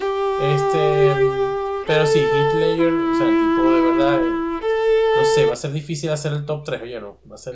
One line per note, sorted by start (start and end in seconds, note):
0.00 1.84 G4
1.86 2.78 A4
2.78 4.62 E4
4.62 5.54 A4